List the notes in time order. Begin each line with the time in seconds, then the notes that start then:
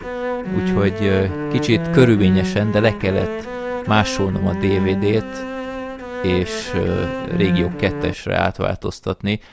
0.02 B3
0.44 F#3
0.88 A3
1.27 D3
1.70 E3
2.13 F#3
2.58 G#3
3.02 A3
3.43 B3
3.85 C4
4.30 G3
5.15 C4
5.99 B3
6.43 A3
6.64 B3
6.87 C4
7.29 F3
7.72 D3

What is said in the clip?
úgyhogy kicsit körülményesen, de le kellett másolnom a DVD-t, és Régió 2-esre átváltoztatni.